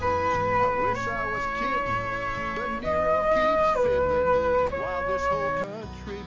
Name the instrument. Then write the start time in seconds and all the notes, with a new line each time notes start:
flute
0.00 B4
0.94 C#5
2.83 D#5
3.75 B4
4.70 C#5